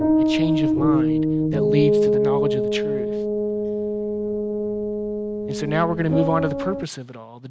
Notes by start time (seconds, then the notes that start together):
0.00 D#4
0.78 D#3
1.52 G#3
6.10 C#4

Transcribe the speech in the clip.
a change of mind that leads to the knowledge of the truth. And so now we're going to move on to the purpose of it all, the